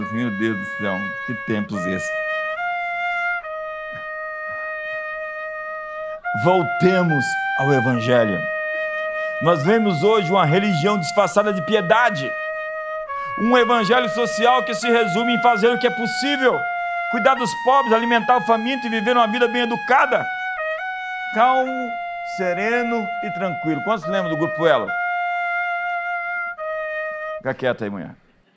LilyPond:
\new Staff \with { instrumentName = "trumpet" } { \time 4/4 \tempo 4 = 70 cis''2 dis''4 f''4 | dis''2.~ dis''16 f''8.~ | f''16 g''4 dis''2 f''8.~ | f''4~ f''16 dis''2 cis''8.~ |
cis''16 dis''4 f''4 fis''4 f''8.~ | f''16 ais''4 gis''2 fis''8. | dis''16 fis''4 f''2~ f''8. | dis''4 f''2 dis''4 | }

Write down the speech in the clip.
meu Deus do céu, que tempos esses. Voltemos ao Evangelho. Nós vemos hoje uma religião disfarçada de piedade, um evangelho social que se resume em fazer o que é possível, cuidar dos pobres, alimentar o faminto e viver uma vida bem educada, calmo, sereno e tranquilo. Quantos lembram do grupo Elo? Fica quieta aí, mulher.